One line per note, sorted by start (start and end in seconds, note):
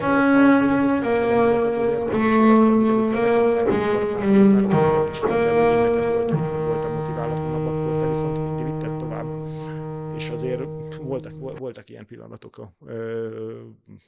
0.00 1.02 C#4
1.02 2.08 A#3
2.12 3.14 A3
3.14 3.67 A#3
3.70 4.21 G#3
4.21 4.71 G3
4.71 5.24 D#3
5.29 6.32 A#3
6.32 11.58 D#3